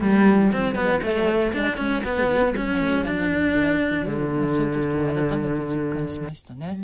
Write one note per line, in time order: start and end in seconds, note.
0.01 0.51 G3
0.52 0.75 C4
0.75 1.00 B3
1.02 1.52 A3
1.53 1.77 D4
1.77 2.02 C#4
2.04 2.54 B3
2.56 3.05 C#4
3.05 4.05 D4
4.06 6.29 D3